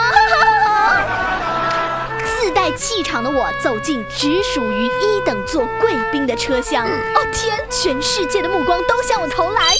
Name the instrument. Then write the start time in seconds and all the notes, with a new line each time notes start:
oboe
0.00 A4
0.73 G4
1.06 F#4
1.40 E4
2.08 A4
2.44 B4
2.80 C#5
4.19 B4
5.57 A4
6.30 A#4
6.65 A4
7.68 B4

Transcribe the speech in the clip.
哈哈哈哈自带气场的我走进只属于一等座贵宾的车厢。哦天，全世界的目光都向我投来。